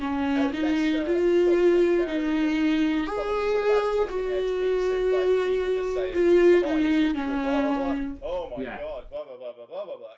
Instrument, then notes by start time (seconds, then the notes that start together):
viola
0.00 C#4
0.53 D#4
1.06 F4
2.07 D#4
3.06 G#4
4.09 F#4
6.13 F4
6.65 D#4
7.14 C#4